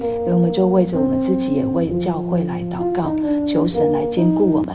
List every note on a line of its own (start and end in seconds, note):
0.00 0.92 A#3
0.93 1.85 C4
1.89 2.78 F3
2.78 3.01 F4
3.03 3.22 D#4
3.22 3.69 D4
3.74 4.16 A#3
4.16 4.62 D#4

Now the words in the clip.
所以我们就为着我们自己，也为教会来祷告，求神来兼顾我们。